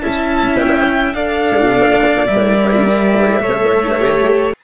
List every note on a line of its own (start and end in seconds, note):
0.00 1.14 C#4
0.00 1.14 E4
0.00 1.15 E5
0.00 0.57 A5
0.58 1.13 G5
1.13 2.27 D4
1.13 2.28 A4
1.13 3.42 D5
1.13 2.26 F5
2.26 3.41 G3
2.26 3.42 A#4
2.26 4.53 E5
3.41 4.54 A3
3.41 3.97 A4
3.41 4.54 C#5
3.97 4.54 G4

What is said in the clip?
es quizá la segunda mejor cancha del país, podría ser tranquilamente.